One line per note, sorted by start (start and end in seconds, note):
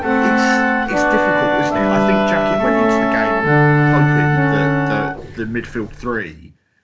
0.00 0.87 A3
0.00 0.87 C4
0.00 0.86 A4
0.00 0.88 F#5
0.86 1.72 B3
0.86 2.58 D4
0.86 1.72 F#4
0.86 1.70 D5
1.70 2.58 G3
1.70 2.58 B4
1.70 3.41 E5
2.58 3.44 A3
2.58 3.44 C#4
2.58 5.15 A4
3.44 5.16 D3
3.44 4.30 D4
3.44 5.17 F#5
4.30 5.16 C#4